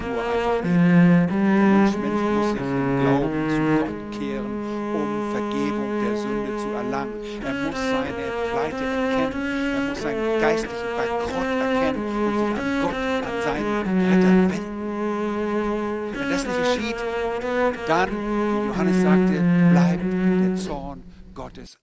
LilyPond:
\new Staff \with { instrumentName = "cello" } { \time 4/4 \tempo 4 = 93 ais4 f4 g4 gis4 | cis4 dis4 gis2~ | gis2.~ gis8 cis'8 | c'8 ais4 c'4 cis'4 a8~ |
a8 ais4 c'4 gis4 cis'8 | c'8 ais8 gis8 fis4 gis4.~ | gis4 cis'8 b8 ais4 b8 ais8 | gis4 fis4 f4 fis4 | }